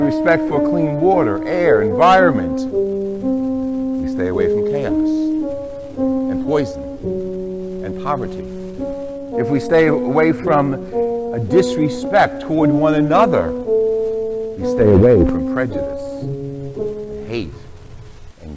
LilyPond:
\new Staff \with { instrumentName = "tuba" } { \time 4/4 \tempo 4 = 111 dis'4 d'4 dis'4 a8 b8 | c'4 g4 c'2 | gis4 dis'4 cis'4 c'4 | cis'4 fis2.~ |
fis16 cis'4 ais4 b4 fis8.~ | fis16 ais4 b4 cis'4 d'8.~ | d'16 b4 a4.~ a16 b4 | c'4 cis'4 cis4 gis4 | }